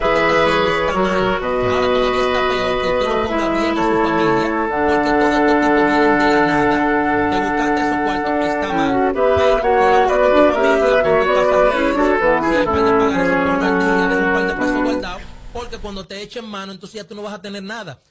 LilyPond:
<<
  \new Staff \with { instrumentName = "flute" } { \time 4/4 \tempo 4 = 128 e''4 cis''2 dis''4~ | dis''2. e''4 | cis''2 fis''2~ | fis''1~ |
fis''2~ fis''8 g''8 fis''8 e''8~ | e''8 fis''4 d''4 e''4. | d''4 cis''4 b'4 a'4 | cis''4 a'4 ais'4 b'4 | }
  \new Staff \with { instrumentName = "oboe" } { \time 4/4 b'2 ais'4 b'4~ | b'1 | a'1~ | a'1~ |
a'2.~ a'8 b'8~ | b'8 cis''4 b'4 ais'8 b'8 cis''8~ | cis''8 b'4 a'4 gis'8 e'4 | gis'4 fis'2. | }
  \new Staff \with { instrumentName = "clarinet" } { \time 4/4 gis'2 fis'2~ | fis'2. e'4~ | e'2 d'2~ | d'1~ |
d'2~ d'8 e'8 fis'8 g'8~ | g'8 fis'2 g'4 fis'8~ | fis'4 e'8 fis'8 b8 e'16 d'16 cis'4~ | cis'2. d'4 | }
  \new Staff \with { instrumentName = "bassoon" } { \time 4/4 e2 fis4 b,4~ | b,2 b8 a8 gis4 | a2 d2~ | d1~ |
d4. d'4 cis'4 b8~ | b8 ais4 b8 d'8 cis'8 b8 ais8 | b4 cis'8 d'8 e4 a,4 | f4 fis2 b,4 | }
>>